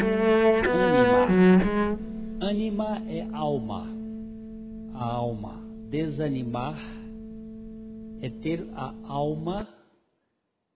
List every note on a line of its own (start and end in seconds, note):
0.00 0.64 A3
0.65 1.27 B3
1.27 1.59 F#3
1.63 1.93 G#3
1.93 9.59 A3